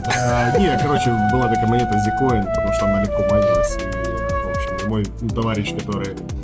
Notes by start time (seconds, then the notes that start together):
0.00 F#5
2.44 E5
3.06 D5
3.68 C#5